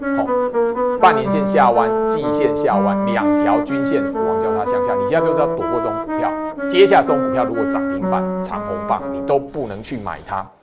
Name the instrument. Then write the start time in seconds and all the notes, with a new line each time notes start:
bassoon
0.00 C#4
0.25 B3
0.52 A#3
0.74 B3
0.99 A3
1.24 G3
1.72 A3
2.20 D3
2.70 G3
3.18 D4
3.66 C#4
4.12 A3
4.63 B3
5.14 E3
5.58 E4
6.06 D#4
6.56 C#4
7.04 C4
7.51 C#4
8.00 F#3
8.51 G#3
8.98 C#3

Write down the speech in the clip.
吼，半年线下弯，季线下弯，两条均线死亡交叉向下，你现在就是要躲过这种股票。接下这种股票如果涨停板长红棒，你都不能去买它。